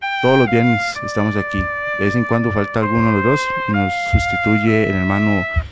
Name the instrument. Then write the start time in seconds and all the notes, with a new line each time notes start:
trumpet
0.01 G5
0.47 F5
0.95 D5
2.81 C5
3.73 F5
4.67 E5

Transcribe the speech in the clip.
todos los viernes, estamos aquí de vez en cuando falta alguno de los dos y nos sustituye el hermano